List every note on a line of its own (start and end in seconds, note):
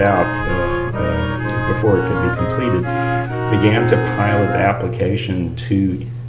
0.00 0.48 G#3
0.00 0.45 D#4
0.00 0.93 G#4
0.00 0.47 C5
0.45 0.91 F3
0.45 0.92 F4
0.45 0.92 C#5
0.91 1.38 G3
0.91 1.85 D#4
0.91 1.38 A#4
0.91 1.16 D#5
1.18 1.42 C#5
1.38 1.86 G#3
1.38 1.84 G#4
1.38 1.89 C5
1.84 2.33 A#3
1.84 2.35 C#4
1.84 2.08 F#4
1.84 2.33 C#5
2.13 2.36 F4
2.33 2.80 C4
2.33 2.81 D#4
2.33 2.58 G#4
2.33 2.80 D#5
2.59 2.83 F#4
2.80 3.27 C#4
2.80 3.28 F4
2.80 3.28 G#4
2.80 3.24 F5
3.24 3.74 D#4
3.24 3.75 F#4
3.24 3.73 A#4
3.24 4.18 F#5
3.73 4.20 C4
3.73 4.22 D#4
3.73 4.66 G#4
4.22 4.44 C#4
4.22 4.46 F4
4.22 4.66 F5
4.44 4.66 C4
4.44 4.66 D#4